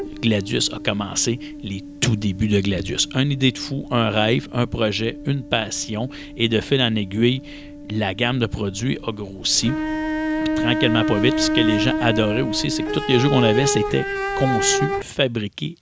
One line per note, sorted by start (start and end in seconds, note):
0.00 9.64 D4
9.65 12.86 D#4
12.86 13.93 G#4
13.93 15.00 G4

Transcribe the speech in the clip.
Gladius a commencé les tout débuts de Gladius. Une idée de fou, un rêve, un projet, une passion. Et de fil en aiguille, la gamme de produits a grossi. Puis tranquillement, pas vite. Puis ce que les gens adoraient aussi, c'est que tous les jeux qu'on avait, c'était conçus, fabriqués